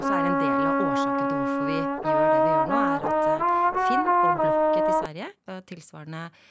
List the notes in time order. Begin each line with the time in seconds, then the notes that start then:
0.00 C#4
2.03 D#4
2.68 C#4
3.06 D#4
3.39 F4
3.74 F#4
4.05 F4
4.36 D#4